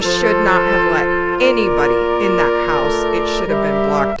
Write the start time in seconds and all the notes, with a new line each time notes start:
0.00 F3 F4 A4 C5
1.39 A#3 A#4 D5
2.79 A3
3.45 G3 G4 E5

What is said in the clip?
should not have let anybody in that house. It should have been blocked